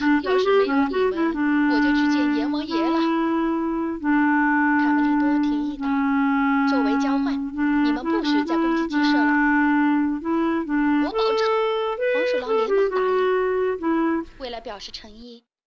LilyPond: \new Staff \with { instrumentName = "clarinet" } { \time 4/4 \tempo 4 = 135 d'8 fis'8 g'8 cis'8 fis'8 e'8 d'4~ | d'2 e'2~ | e'4 d'2.~ | d'4 cis'2.~ |
cis'4 d'4 e'8 d'8 e'4 | d'2. e'4 | d'4 a'2 b'4 | a'8 g'8 fis'2 e'4 | }